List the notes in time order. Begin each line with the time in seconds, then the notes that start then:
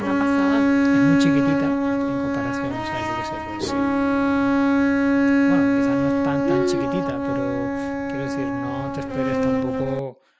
0.00 C#4
2.71 D#4
3.66 C#4
9.09 C4